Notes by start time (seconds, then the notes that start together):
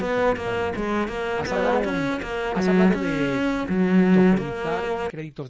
0.00 B3
0.36 A#3
0.75 G#3
1.07 A#3
1.46 B3
1.84 C#4
2.22 A#3
2.56 F#3
2.93 C#4
3.69 F#3
4.37 A#3